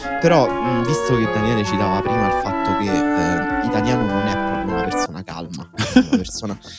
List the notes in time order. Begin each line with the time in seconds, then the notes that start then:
0.00 C#4 G#4 F5
0.18 C#3 D#4 F#5
0.42 C#4 F4 C#5 G#5
0.62 C4
0.81 A#3 C#5
1.00 F#4
1.21 F3 G#4 G#5
1.62 F#3 F#4 A5
2.03 B3 D5 G5
2.42 C#4 E4 E5 A5
2.84 D4 A4 F#5
3.47 C#4
3.64 B3 B4
3.85 A3
4.05 G3 G5
4.26 E4
4.65 A3 C5 F#5
4.86 B3 D4 D5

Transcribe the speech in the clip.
Però, mh, visto che Daniele citava prima il fatto che ehm, Italiano non è proprio una persona calma, è una persona